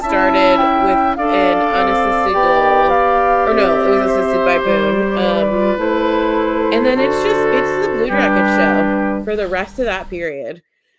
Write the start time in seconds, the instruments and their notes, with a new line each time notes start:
0.00 bassoon C#4, clarinet E4, oboe E5, flute A5
0.57 flute G5
1.15 bassoon D4, clarinet A4, oboe D5, flute F5
1.73 bassoon C4
2.31 bassoon B3, clarinet G4, flute G5
2.89 flute F5
3.46 bassoon C4, flute E5
4.06 oboe C5
4.63 bassoon G3, flute D5
5.20 oboe B4
5.49 clarinet F4
5.77 bassoon A3, clarinet E4, flute C5
6.94 bassoon D3, clarinet F#4, oboe A4
8.08 bassoon G3, clarinet D4, oboe G4, flute B4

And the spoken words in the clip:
started with an unassisted goal. Or no, it was assisted by Boone. Um and then it's just it's the Blue Jackets show for the rest of that period.